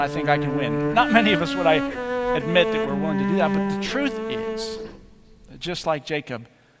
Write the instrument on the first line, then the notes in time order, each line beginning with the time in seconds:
cello
0.00 D3
0.98 D4
1.42 C#4
1.94 B3
2.40 A3
2.88 G3
3.88 A3